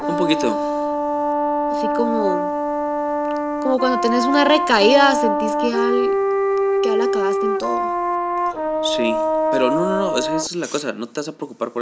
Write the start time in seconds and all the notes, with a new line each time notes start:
0.00 D4
3.77 F4
4.79 D4
5.72 G4
7.61 F4
8.55 D#4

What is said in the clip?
Un poquito. Así como, como cuando tenés una recaída, sentís que ya, que la cagaste en todo. Sí, pero no, no, no, esa es la cosa, no te vas a preocupar por